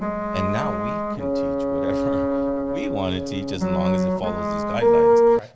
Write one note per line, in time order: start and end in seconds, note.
0.00 1.16 G#3
1.16 3.56 C#3
3.59 4.19 F#3
4.22 4.79 G#3
4.79 5.39 A#3